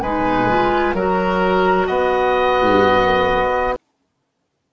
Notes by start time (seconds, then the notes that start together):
0.00 G#3 D#4 B4 G#5
0.48 F4
0.94 F#3 F#4 A#4 A#5
1.86 B3 D#5 F#5